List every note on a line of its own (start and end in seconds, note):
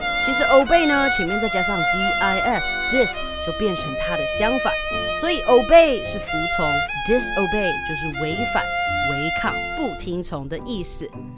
0.00 0.62 F5
0.66 1.27 F#5
1.27 2.52 F5
2.52 3.13 F#5
3.13 6.26 D#5
6.27 6.88 F5
6.88 8.12 G#5
8.13 10.01 F5